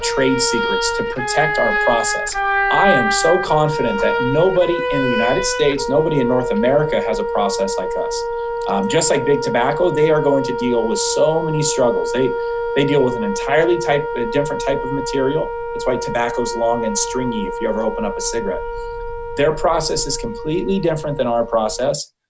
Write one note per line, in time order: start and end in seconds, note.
0.00 1.15 A#4
1.16 2.32 G#4
2.32 3.47 G4
3.47 4.59 A#4
4.59 5.75 B4
5.76 21.91 A#4